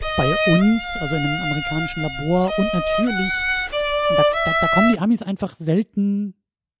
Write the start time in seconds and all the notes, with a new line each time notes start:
0.02 D#5
0.60 F5
2.47 D#5
3.06 F#5
3.71 D5
4.33 E5